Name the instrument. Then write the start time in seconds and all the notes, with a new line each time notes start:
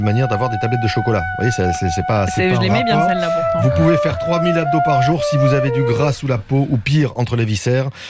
flute
0.00 F#5
2.66 F5
3.14 E5
3.62 D5
4.13 E5
4.64 F5
5.16 D5
5.65 A#4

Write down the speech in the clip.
manière d'avoir des tablettes de chocolat. Vous voyez, c'est pas. c'est Je l'aimais bien celle-là pourtant. Vous pouvez faire 3000 abdos par jour si vous avez du gras sous la peau ou pire entre les viscères,